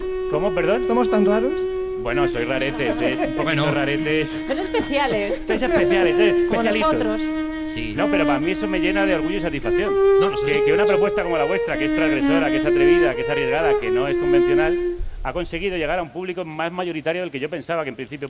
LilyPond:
\new Staff \with { instrumentName = "viola" } { \time 4/4 \tempo 4 = 128 fis'1~ | fis'8 f'8 dis'2.~ | dis'1 | f'2 dis'2~ |
dis'4 d'4 dis'2~ | dis'8 f'8 g'4 gis'2 | ais'4 dis'4 cis'8 dis'8 f'4 | ais'4 gis'8 fis'8 f'2 | }